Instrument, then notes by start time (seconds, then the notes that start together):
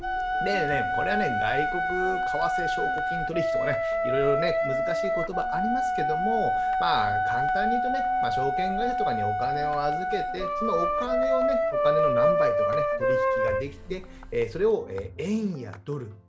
flute
0.00 F#5
3.32 E5
5.30 F#5
10.38 D5
11.06 E5
11.72 D5
12.99 C5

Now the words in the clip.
でね、これはね、外国為替証拠金取引とかね、いろいろね、難しい言葉ありますけども、まあ、簡単に言うとね、まあ、証券会社とかにお金を預けて、そのお金をね、お金の何倍とかね、取引ができて、えーそれを、えー円やドル、